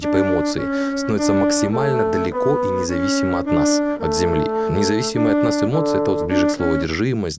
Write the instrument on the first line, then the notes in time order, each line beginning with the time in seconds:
bassoon
0.01 D4
0.56 C#4
1.17 D4
1.71 A3
2.31 B3
2.87 C#4
3.44 D4
3.99 A3
5.13 D4
5.70 D3
6.28 D4
6.57 C#4